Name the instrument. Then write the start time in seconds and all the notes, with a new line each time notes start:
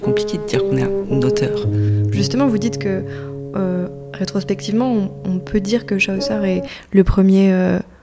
tuba
0.01 G#3
0.52 G3
1.09 G#3
1.62 G#2
2.13 C#3
6.17 C#4